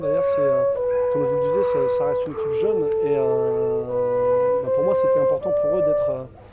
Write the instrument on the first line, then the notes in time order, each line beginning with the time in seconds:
horn
0.00 C#5
0.75 B4
2.34 A4
3.87 B4
4.63 C5
5.41 D5